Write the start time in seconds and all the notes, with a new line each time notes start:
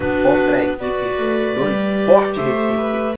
0.00 B3 D4 F#4 B4
0.78 F#4 B4 D5
1.18 A3
1.57 G3 G4
2.36 A3 C5 E5
2.77 B4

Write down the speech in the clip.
contra a equipe do Sport Recife.